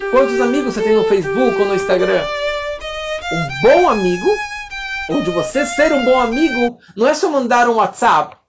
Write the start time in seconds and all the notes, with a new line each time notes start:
0.00 G4
0.77 A4
1.23 G4
1.99 D5
2.80 D#5
3.21 F5
3.49 G5
3.89 G#5
4.70 G5
5.10 D#5
5.53 F5
6.31 G5